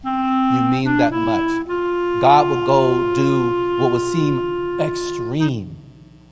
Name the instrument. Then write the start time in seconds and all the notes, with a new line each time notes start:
clarinet
0.03 C4
0.84 D4
1.10 E4
1.66 F4
5.37 D#4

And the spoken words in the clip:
You mean that much. God would go do what would seem extreme